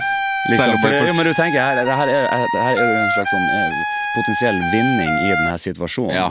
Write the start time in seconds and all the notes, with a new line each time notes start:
0.00 G5
0.91 G#5
1.85 A#5
2.76 F5
3.24 G5
3.70 G#5
4.61 G5
5.06 F5